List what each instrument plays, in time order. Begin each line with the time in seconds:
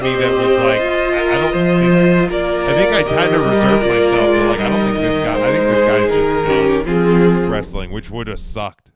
0.00 cello C4, viola G4, violin C5 D#5
0.78 cello F4, viola F4
1.16 violin A#4
1.52 cello F3, violin C5
2.29 cello A#3, violin A#4 D5
3.05 cello D#3, viola G4, violin D#5
3.44 cello G3
3.81 cello A#3, viola F4, violin D5
4.18 cello G#3
4.57 cello G3, viola D#4, violin D#5
4.96 cello D#3
5.33 cello G#3, violin C5
5.73 violin G#4
6.08 cello D#3, violin A#4
6.46 viola C#4, violin G4
6.85 cello F3, viola C4, violin F4 G#4